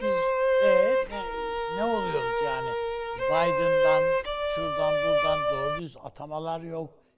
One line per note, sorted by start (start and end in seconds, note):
0.00 1.05 C5
1.11 3.18 A#4
3.18 4.23 C5
4.24 5.79 D5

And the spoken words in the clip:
Biz e ne ne oluyoruz yani? Bu Biden'dan şuradan buradan doğru düz atamalar yok.